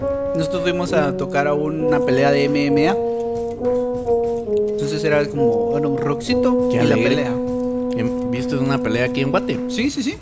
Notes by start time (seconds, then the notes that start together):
0.00 C#4
0.90 F#3
1.78 B3
2.67 A#3
3.61 B3
4.05 A#3
4.45 G#3
5.36 A#3
6.29 B3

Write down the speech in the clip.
Nosotros fuimos a tocar a una pelea de MMA. Entonces era como un rockcito Qué y la pelea. ¿Viste una pelea aquí en Guate? Sí, sí, sí.